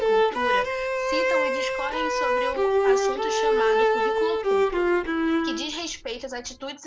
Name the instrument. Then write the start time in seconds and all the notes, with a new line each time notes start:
violin
0.00 A4
0.34 B4
0.64 C5
1.91 B4
2.56 G4
3.17 A4
4.43 G4
4.73 F4
5.06 E4